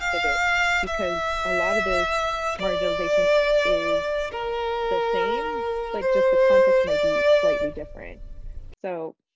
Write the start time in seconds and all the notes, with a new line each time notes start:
0.00 F5
0.86 E5
2.59 D5
4.31 A#4
6.01 C5
6.86 D5